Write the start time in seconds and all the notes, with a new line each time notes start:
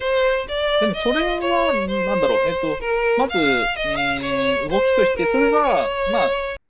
0.00 C5
0.48 D5
0.93 D#5
1.41 C#5
1.87 C5
2.80 A#4
3.29 F5
3.76 D#5
3.95 F5
4.22 C#5
4.70 C5
5.16 A#4
5.63 C#5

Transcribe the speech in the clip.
でもそれは、なんだろう、えっと、まず、えー、動きとして、それが、まあ、